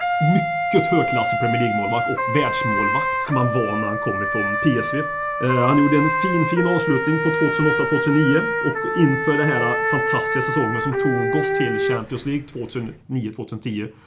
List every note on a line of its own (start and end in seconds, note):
0.00 2.16 F5
2.16 3.25 C5
3.30 5.48 D5
5.48 6.56 C5
6.56 8.74 A#4
8.74 10.92 A4
10.92 12.01 G4